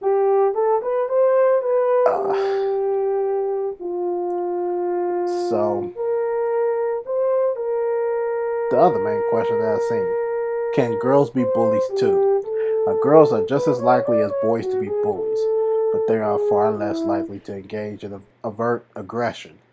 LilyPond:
\new Staff \with { instrumentName = "horn" } { \time 4/4 \tempo 4 = 111 g'4 a'8 b'8 c''4 b'4 | g'2. f'4~ | f'2. ais'4~ | ais'4 c''4 ais'2~ |
ais'1~ | ais'4 c''4 g'4 a'4~ | a'4 b'8 cis''8 d''8 cis''8 fis'8 gis'8 | a'2 gis'4 e'4 | }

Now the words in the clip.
Uh, so, the other main question that I've seen can girls be bullies too? Girls are just as likely as boys to be bullies, but they are far less likely to engage in overt aggression.